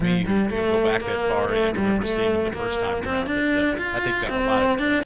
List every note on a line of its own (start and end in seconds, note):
0.00 0.24 F3
0.26 0.50 G3
0.50 1.00 A3
1.00 1.49 A#3
1.49 1.74 A3
1.76 2.01 G3
2.02 2.53 A3
2.53 3.03 A#3
3.04 3.26 C4
3.26 3.77 D4
3.77 4.27 F4
4.29 4.79 C4
4.79 5.03 D4